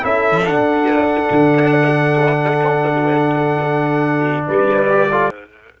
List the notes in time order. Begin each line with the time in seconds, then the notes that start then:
0.00 C#4 E4 A4 E5
0.43 D4 F#5
1.30 D3
4.47 G3 B4 D5
4.88 G4
5.11 F4 A4